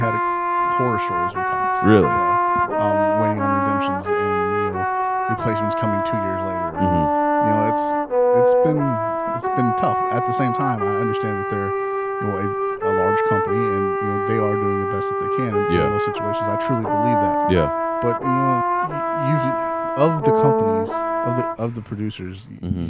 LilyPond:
\new Staff \with { instrumentName = "trombone" } { \time 4/4 \tempo 4 = 89 f'2 fis'4 f'4 | dis'4 cis'4 gis'4 fis'4 | e'2 d'2 | b4 e'4 fis'2 |
g'2. a'4 | g'2. gis'4 | e'4 d'4 e'4 f'4 | e'2 a4 e'4 | }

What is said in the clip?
had a, horror stories with Topps. Really? Yeah. Um, waiting on redemptions and you know replacements coming two years later. Mhm. You know it's it's been it's been tough. At the same time, I understand that they're you know a, a large company and you know they are doing the best that they can in, Yeah. in those situations. I truly believe that. yeah. But you know you've of the companies of the of the producers Mhm.